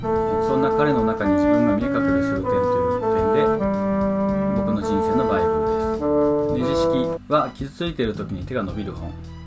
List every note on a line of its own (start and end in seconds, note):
0.02 1.21 A3
1.21 1.80 D4
1.80 2.40 C#4
2.43 3.00 B3
3.00 3.58 A3
3.58 4.78 G3
4.81 5.98 A3
5.98 6.58 D3
6.58 7.17 E3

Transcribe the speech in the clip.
そんな彼の中に自分が見え隠れする点という点で僕の人生のバイブルです。ネジ式は傷ついている時に手が伸びる本。